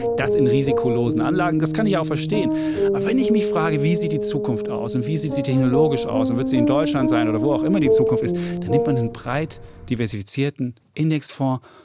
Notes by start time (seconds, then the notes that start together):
0.00 A#3
0.21 G#3
0.66 A#3
1.04 D#3
2.32 D#4
2.75 G3
3.18 G#3
5.29 C#4
5.50 C4
5.72 A#3
6.12 C4
6.54 D4
6.99 D#4
7.84 A3
8.24 F3
8.69 A#3